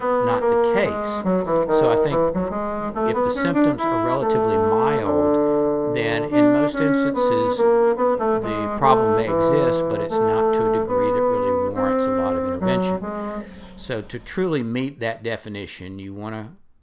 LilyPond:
\new Staff \with { instrumentName = "bassoon" } { \time 4/4 \tempo 4 = 143 b4 ais4 gis4 fis8 e8 | dis4 e8 fis8 gis4 a8 b8 | cis'8 d'8 e'4 a2 | d2. d'4 |
cis'4 b4 ais4 b8 a8 | gis4 a4 e2 | a2 b2 | c'2 fis4 gis4 | }